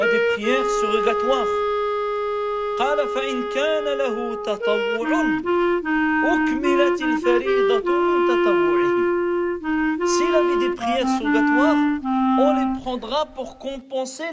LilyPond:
\new Staff \with { instrumentName = "clarinet" } { \time 4/4 \tempo 4 = 150 ais'4 gis'2.~ | gis'1~ | gis'2.~ gis'8 ais'8~ | ais'8 dis'4 f'4 dis'4.~ |
dis'8 f'4 dis'8 f'8 g'4 f'8~ | f'1 | dis'4 f'2 ais8 c'8 | d'2 c'2 | }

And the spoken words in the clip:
a des prières surrogatoires قال فإن كان له تطوع أكملت الفريضة من تطوعه S'il avait des prières surgatoires, on les prendra pour compenser